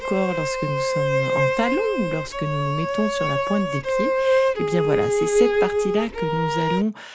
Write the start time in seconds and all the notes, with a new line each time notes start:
0.00 C5
2.31 C#5
3.84 C5
4.55 G#4
6.13 A#4